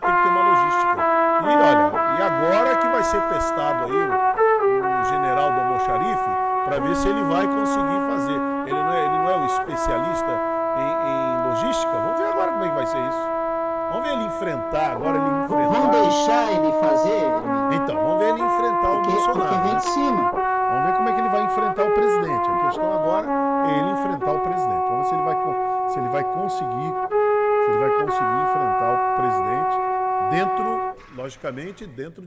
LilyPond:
\new Staff \with { instrumentName = "trombone" } { \time 4/4 \tempo 4 = 62 f'4 e'8 d'8 e'2 | g'16 fis'16 a'16 g'16 fis'2 cis'4~ | cis'4 fis'4 e'2~ | e'2.~ e'8 cis'8 |
d'4 dis'4 cis'8 dis'8 f'4 | fis'8 f'8 fis'4. gis'8 f'8 dis'8 | cis'4 fis'2. | gis'4 fis'2. | }